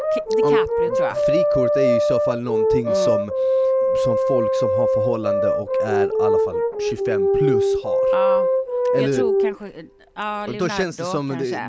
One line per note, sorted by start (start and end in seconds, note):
0.00 0.22 D#5
0.26 0.67 A4
0.67 0.89 A#4
0.89 1.10 C5
1.13 2.43 D5
2.45 2.84 A4
2.84 3.27 D5
3.28 5.22 C5
5.22 5.65 D5
5.67 5.87 C5
5.87 6.08 G4
6.08 6.50 A4
6.50 6.72 A#4
6.72 6.94 G#4
6.96 7.82 G4
7.82 8.66 C5
8.66 9.09 B4
9.12 9.56 G4